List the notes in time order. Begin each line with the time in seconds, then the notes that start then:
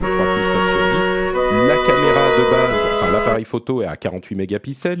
0.00 F#3 F#4 A#4 C#5
1.32 B3 B4 D#5
2.01 A#3
2.68 G#3 G#4 E5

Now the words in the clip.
Le 3 Plus passe sur 10. La caméra de base, enfin l'appareil photo est à 48 mégapixels.